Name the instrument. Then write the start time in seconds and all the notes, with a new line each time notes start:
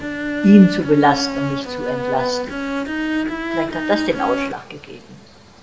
cello
0.00 D4
0.83 C#4
1.64 B3
2.50 C#4
2.86 D#4
3.28 E4
3.71 D#4
4.13 C#4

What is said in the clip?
ihn zu belasten, um mich zu entlasten. Vielleicht hat das den Ausschlag gegeben.